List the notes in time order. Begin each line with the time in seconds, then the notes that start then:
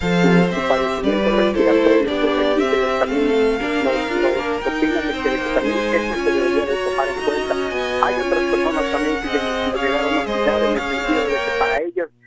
0.00 F3 A4 C5 F5
0.50 C4 G4 E5
1.03 G3 B4 D5
1.29 F4
1.53 A3 E4 A4 C5
2.04 B3 D4 G4 D5
2.58 C4 E5
3.06 A3 A4 F5
3.59 A#3 D4 A#4
3.84 C4 D#4
4.07 D4 F4
4.35 A#3 D4
4.60 D#4 G5
4.87 D4
5.12 C4 C5
5.38 A#3
5.62 G#3 G#5
6.13 C#4 F4 C#5
6.67 F#4 A#5
6.92 F4
7.20 D#4 D#5
7.46 C#4
7.69 B3 G#5
8.18 C#4 F4 C#5
8.70 A#4 F#5
9.23 C4 G#4 D#5
9.74 C#4 C#5 F5
10.25 G#3 C5 D#5
10.76 C#4 C#5 F5
11.03 C4
11.26 A#3 A#4 G5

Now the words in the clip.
su, su padecimiento respiratorio. Entonces aquí de, también nos, nos opinan de que, de que también eso se debería de tomar en cuenta. Hay otras personas también que nos llegaron a opinar en el sentido de que para ellas